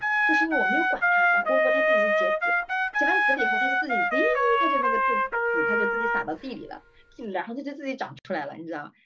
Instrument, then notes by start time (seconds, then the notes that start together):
trumpet
0.00 G#5
0.50 F#5
1.00 F5
1.45 D#5
2.40 F5
2.68 F#5
2.93 G#5
3.37 F#5
3.88 F5
4.11 D#5
4.34 C#5
4.82 C5
5.33 A#4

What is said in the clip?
就是因为我没有管它，然后胡萝卜它自己就结籽了，结完籽了以后，它就自己滴，它就那个籽籽，它就自己撒到地里了，地里然后它就自己长出来了，你知道吗？